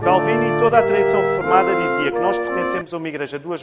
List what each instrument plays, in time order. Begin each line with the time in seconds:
0.00 tuba D3, trombone A3, horn F4, trumpet D5
0.69 tuba G3, trombone A#3, horn G4, trumpet E5
1.40 tuba A3, trombone C4, horn F4, trumpet F5
2.10 trombone A#3, tuba A#3, trumpet D5
2.48 trombone C4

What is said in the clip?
Calvino e toda a tradição reformada dizia que nós pertencemos a uma igreja de duas